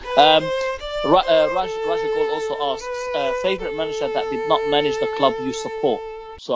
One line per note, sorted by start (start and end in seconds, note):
0.03 0.38 B4
0.38 0.78 C5
0.79 1.19 D5
1.22 1.61 C5
1.61 2.80 A4
2.80 3.58 B4
3.58 6.38 A4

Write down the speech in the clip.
Um, uh, Raj Raja Gol also asks uh, favorite manager that did not manage the club you support. So